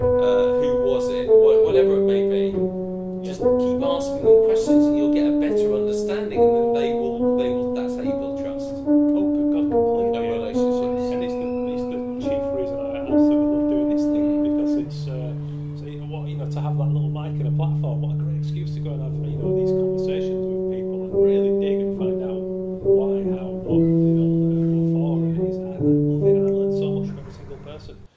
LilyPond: \new Staff \with { instrumentName = "tuba" } { \time 4/4 \tempo 4 = 71 b4. a8 g4 fis4 | b8 cis'8 a8 d'4 gis4 ais8~ | ais8 b4 cis'4 d'4 ais8~ | ais8 b2 cis'4 d'8~ |
d'4. d2~ d8~ | d2. fis4~ | fis4 g4 fis4 g8 fis8 | e2 fis8 d8 g4 | }